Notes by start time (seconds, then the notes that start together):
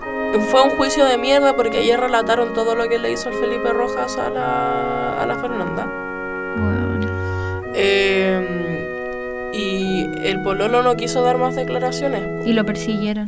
0.00 C4 D#4 G#4 D#5
1.07 C#4 F5
2.18 F#3 A#4 D#5
3.27 G#3 C4 G#4
4.36 C#3 C#4 F5
5.45 F#3 F#4 A#4
6.55 F#2
7.62 B3 D#5
9.80 D#3 F#5
10.89 E3 G#4 E5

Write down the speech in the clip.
Fue un juicio de mierda porque ayer relataron todo lo que le hizo el Felipe Rojas a la, a la Fernanda. Eh, y el Pololo no quiso dar más declaraciones. po. Y lo persiguieron.